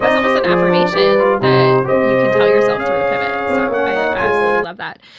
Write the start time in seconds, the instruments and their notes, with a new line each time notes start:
0.00 tuba C4, trombone D#4, horn D5, trumpet D#5
0.22 trombone G4, horn C5
0.44 tuba F3, trombone G#4, trumpet D5
0.68 trombone D4
0.92 tuba G3, trombone G4, horn B4
1.19 trombone F4
1.38 tuba C3, trombone D#4, horn G4, trumpet C5
1.84 trombone G4, horn C5, trumpet D#5
1.90 tuba C4
2.31 tuba G#3, trombone G#4
2.77 tuba C#4, horn C#5, trumpet F5
3.48 tuba C4
3.69 tuba A#3, trombone C#4, trumpet F#5
3.95 trombone D#4
4.17 tuba G#3, trombone F4, trumpet G#5
4.39 horn C5